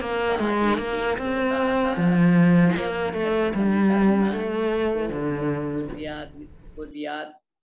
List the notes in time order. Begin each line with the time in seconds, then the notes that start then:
0.00 A#3
0.39 G#3
0.78 A#3
1.18 C4
1.96 F3
2.76 A#3
3.13 A3
3.54 G3
4.32 A3
5.09 D3